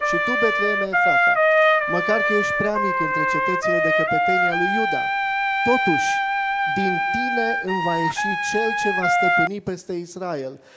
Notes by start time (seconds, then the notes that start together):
0.00 D5
0.92 F5
1.35 D#5
1.80 D5
2.74 C5
3.62 D#5
4.07 F5
4.51 G5
7.67 A#5
8.15 G#5
9.02 F5